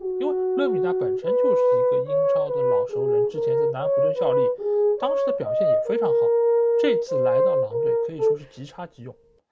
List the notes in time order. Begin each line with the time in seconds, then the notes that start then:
0.00 F#4
1.22 B4
2.06 C#5
2.47 B4
2.89 G#4
3.34 A#4
3.76 C#5
4.15 B4
4.58 G#4
4.98 C#5
5.43 D#5
5.85 A#4
7.07 C5
7.71 A#4
8.18 A4